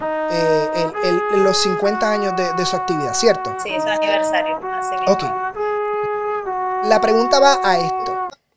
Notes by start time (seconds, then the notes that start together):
0.00 D#4
0.93 G#4
1.83 F#4
3.68 D#4
4.61 F#4
5.54 G#4
6.45 F#4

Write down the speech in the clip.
el, el, los 50 años de, de, su actividad, ¿cierto? Sí, su aniversario, así mismo. Ok. La pregunta va a esto.